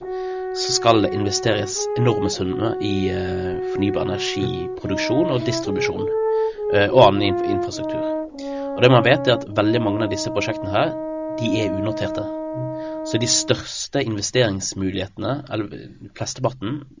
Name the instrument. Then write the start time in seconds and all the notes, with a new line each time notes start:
horn
0.01 F#4
1.75 G#4
2.36 F#4
4.82 D#4
5.39 E4
5.64 G#4
5.95 A4
6.54 G#4
6.86 F#4
7.13 F4
7.70 D#4
8.31 C#4
9.49 D#4